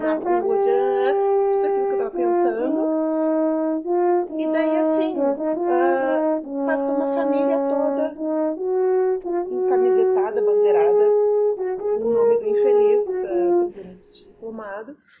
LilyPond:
\new Staff \with { instrumentName = "horn" } { \time 4/4 \tempo 4 = 140 dis'8 f'8 g'2.~ | g'4 f'4 dis'2~ | dis'4 f'4 dis'2 | cis'8 dis'8 f'4 dis'4 cis'4~ |
cis'2. dis'4 | fis'4. f'8 fis'2 | gis'2. fis'8 gis'8 | ais'4 gis'4. fis'8 f'4 | }